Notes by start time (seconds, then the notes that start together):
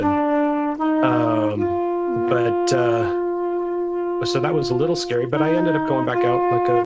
0.00 D4
0.76 D#4
1.52 F4
5.31 D#4
6.10 F4